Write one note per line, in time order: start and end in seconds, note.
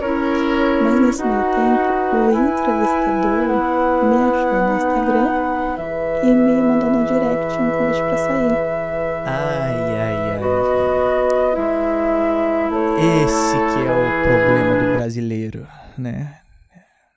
0.00 1.15 C#4
0.00 1.17 E4
0.00 1.15 A#4
0.00 1.15 C#5
1.15 2.32 D#4
1.15 2.31 F#4
1.15 13.26 B4
1.15 2.31 F#5
2.31 4.62 E4
2.31 3.46 E4
2.31 3.46 G#5
3.46 5.77 B3
3.46 5.76 F#5
4.63 5.78 D#4
5.76 10.39 E3
5.76 10.38 G#4
5.76 10.38 E5
10.38 11.56 B3
10.38 11.52 F#4
10.38 11.55 D#5
11.52 12.69 G#3
11.52 14.40 E4
11.52 12.70 E5
12.69 13.85 A3
12.69 13.85 C#5
13.27 13.85 A4
13.85 15.01 E3
13.85 15.01 G#4
13.85 15.01 B4
14.41 14.98 D4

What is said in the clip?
Mas nesse meio tempo, o entrevistador me achou no Instagram e me mandou no direct um convite para sair. Ai, ai, ai. Esse que é o problema do brasileiro, né?